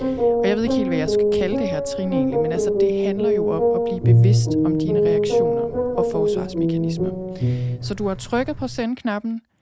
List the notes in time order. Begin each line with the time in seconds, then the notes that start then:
0.00 C4
0.17 A#3
0.66 C4
1.05 G#3
1.51 C#4
2.10 C4
2.32 A#3
2.54 G#3
2.75 G3
3.17 G#3
3.58 A#3
4.03 A#2
4.46 D#3
4.86 G#3
5.29 A#3
5.73 B3
5.94 A#3
6.12 G#3
6.33 F#3
6.54 E3
6.98 F#3
7.40 B2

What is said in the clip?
Og jeg ved ikke helt, hvad jeg skal kalde det her trin egentlig, men altså det handler jo om at blive bevidst om dine reaktioner og forsvarsmekanismer. Så du har trykket på send-knappen.